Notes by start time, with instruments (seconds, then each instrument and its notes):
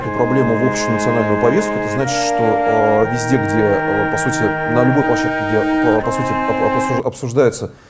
0.00 cello G#3, horn D#4, trumpet C5, flute G#5
1.99 cello A#3, horn D4, trumpet A#4, flute F5
3.01 cello D#3, horn D#4, flute G5
5.00 cello D#4
6.01 cello C4, trumpet C5, flute G#5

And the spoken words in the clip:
эту проблему в общую национальную повестку, это значит, что э, везде, где, э, по сути, на любой площадке, где, по, по сути, об- обсуж- обсуждается э,